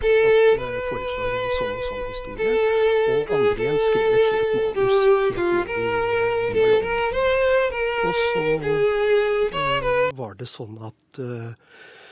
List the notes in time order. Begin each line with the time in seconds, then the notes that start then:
0.02 A4
0.57 B4
2.37 A4
3.27 G#4
3.58 A4
4.74 G4
5.36 F4
5.66 A#4
6.53 A4
6.83 A#4
7.12 C5
7.70 A#4
8.62 G#4
9.52 C#5
9.81 B4